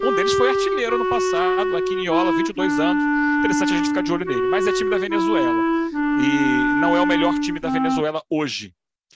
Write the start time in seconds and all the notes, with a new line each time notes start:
0.00 G4
0.86 F#4
2.07 E4
2.56 D4
4.23 F#4
5.07 E4
5.90 D4
7.61 C4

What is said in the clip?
Um deles foi artilheiro no passado, aqui em Iola, 22 anos. Interessante a gente ficar de olho nele, mas é time da Venezuela e não é o melhor time da Venezuela hoje.